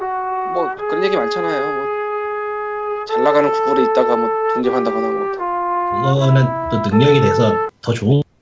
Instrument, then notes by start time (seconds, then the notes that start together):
trombone
0.00 F#4
0.77 G#4
3.08 A4
4.63 G4
5.38 F4
6.16 E4
6.91 A4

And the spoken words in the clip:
뭐 그런 얘기 많잖아요 뭐 잘 나가는 구글에 있다가 뭐 독립한다거나 뭐 그거는 또 능력이 돼서 더 좋은